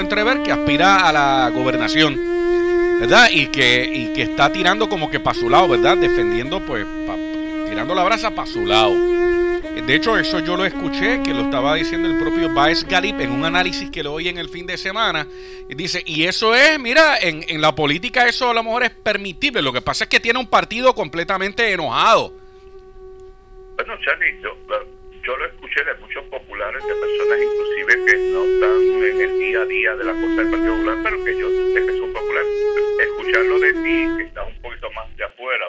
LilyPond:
\new Staff \with { instrumentName = "viola" } { \time 4/4 \tempo 4 = 56 d'4 dis'4 f'4 dis'4~ | dis'4 f'4 dis'2 | f'4 dis'4 cis'4 e'4 | cis'4 fis'2.~ |
fis'1~ | fis'1~ | fis'4 gis'4 fis'2 | e'4 fis'4 gis'4 fis'8 e'8 | }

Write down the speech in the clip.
entrever que aspira a la gobernación. ¿Verdad? Y que, y que está tirando como que para su lado, ¿verdad? Defendiendo, pues, tirando la brasa para su lado. De hecho, eso yo lo escuché, que lo estaba diciendo el propio Baez Galip en un análisis que lo oí en el fin de semana. Y dice, y eso es, mira, en, en, la política eso a lo mejor es permitible. Lo que pasa es que tiene un partido completamente enojado. Bueno, Charlie, yo, yo lo escuché de muchos populares, de personas inclusive que no están en el día a día de la cosa del Partido Popular, pero que yo sé que son populares. Escucharlo de ti, que estás un poquito más de afuera,